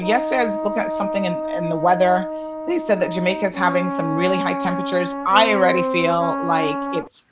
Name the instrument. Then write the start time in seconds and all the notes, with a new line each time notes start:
trombone
0.00 D#4
3.53 C#4
5.29 C4
6.16 C#4